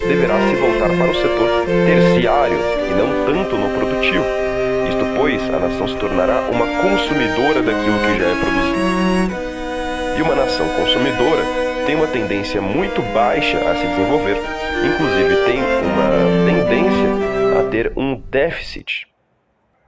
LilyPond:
<<
  \new Staff \with { instrumentName = "violin" } { \time 4/4 \tempo 4 = 108 c''2 d''4 c''4 | d''2 dis''2~ | dis''2.~ dis''8. f''16~ | f''8. g''4 fis''4 gis''4 ais''16~ |
ais''8. fis''2.~ fis''16~ | fis''2. f''4~ | f''2 g''2 | f''8 dis''8 d''2 e''4 | }
  \new Staff \with { instrumentName = "violin" } { \time 4/4 a'8 ais'8 c''4. ais'8 a'4 | ais'4 g'2.~ | g'2.~ g'8. ais'16~ | ais'4.~ ais'16 c''4 cis''4~ cis''16~ |
cis''8. b'2.~ b'16~ | b'1 | ais'2. dis''8 d''8 | c''8 ais'8 a'4 g'2 | }
  \new Staff \with { instrumentName = "viola" } { \time 4/4 f'1~ | f'4 d'4 c'2~ | c'2.~ c'8. d'16~ | d'8. dis'2 e'4~ e'16~ |
e'8. dis'2.~ dis'16~ | dis'1 | d'2 dis'8 f'8 g'4 | c'2 b4 g4 | }
  \new Staff \with { instrumentName = "cello" } { \time 4/4 f8 g8 a8 f8 ais4 f4 | ais4 b4 c'2 | c2~ c8. c'4 ais16~ | ais8. dis'4 gis4 cis'4 fis16~ |
fis8. b2.~ b16~ | b2. ais8 gis8 | ais2 dis'8 d'8 c'8 ais8 | a8 g8 f4 g4 c4 | }
>>